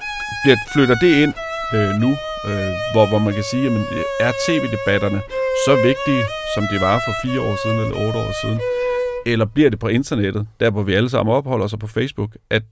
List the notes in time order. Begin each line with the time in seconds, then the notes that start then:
0.00 G#5
0.67 F#5
1.35 E5
1.99 D#5
3.30 C#5
5.29 C5
5.95 C#5
6.27 D#5
6.59 E5
7.26 C#5
7.93 D#5
8.58 B4